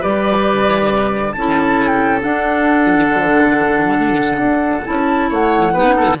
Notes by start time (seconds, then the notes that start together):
0.00 G3 G4 B4 D5
1.32 C#4 E4 A4 A5
1.86 G5
2.20 D4 F#5
3.09 D3
4.37 D4
4.84 C#4 E4 A5
5.29 A3 C#5 F#5
5.72 B3 D#4 B4
5.96 A4